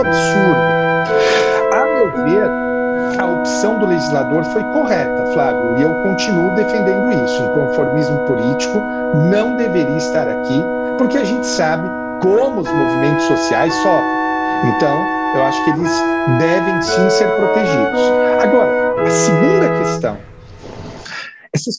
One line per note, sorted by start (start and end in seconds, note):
0.00 1.06 E3
0.00 3.16 E4
0.00 1.06 B4
0.00 1.07 G5
1.06 2.11 A3
1.06 2.11 C5
1.06 1.59 F#5
1.59 2.12 E5
2.13 12.67 B3
2.13 16.87 B4
2.13 12.64 F#5
3.18 12.64 D#4
12.64 13.68 E4
12.64 13.69 E4
12.64 13.66 G#5
13.66 15.79 D#4
13.66 15.78 F#4
13.66 15.77 A5
15.80 16.85 E4
15.80 17.39 E4
15.80 16.86 G#5
16.86 17.91 A3
16.86 17.94 C#5
16.86 18.95 F#5
17.40 17.64 D#4
17.64 17.90 C#4
17.91 18.96 B3
17.91 18.96 D#4
17.91 20.04 B4
18.95 20.02 E3
18.95 20.02 G#4
18.95 20.01 E5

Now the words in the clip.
absurdo. A meu ver, a opção do legislador foi correta, Flávio, e eu continuo defendendo isso. Inconformismo político não deveria estar aqui, porque a gente sabe como os movimentos sociais sofrem. Então, eu acho que eles devem sim ser protegidos. Agora, a segunda questão: essas